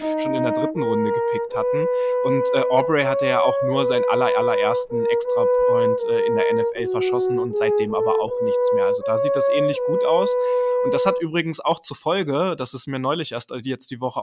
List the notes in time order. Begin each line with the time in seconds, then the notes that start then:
0.00 D#4
0.74 A#4
1.50 B4
2.99 C#5
3.73 B4
4.89 A#4
5.24 B4
5.98 A#4
6.75 F#4
7.49 G#4
7.89 A4
8.27 B4
9.00 C#5
9.74 B4